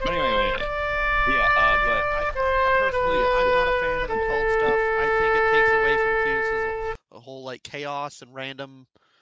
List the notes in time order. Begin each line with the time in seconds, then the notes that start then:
0.00 C5
0.58 D5
2.35 C5
2.92 B4
4.08 A4